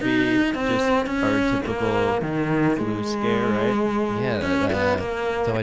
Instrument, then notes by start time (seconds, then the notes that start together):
cello
0.00 D#4
0.54 C4
1.06 C#4
1.66 A#3
2.21 D#3
2.77 G#3
4.41 C#4
4.72 B3
4.98 A#3